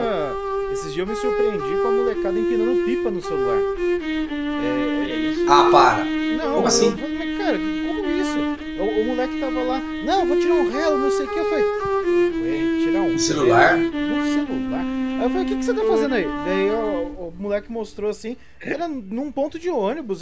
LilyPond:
\new Staff \with { instrumentName = "viola" } { \time 4/4 \tempo 4 = 112 g'2 gis'4 g'4 | f'2 g'4 f'8 dis'8 | d'4. dis'8 f'4 dis'4 | ais4 dis'2 d'4 |
dis'2. f'4 | g'4 gis'4 g'8 f'8 e'4~ | e'4 f'8 e'8 d'4 c'4~ | c'4. a8 d'2 | }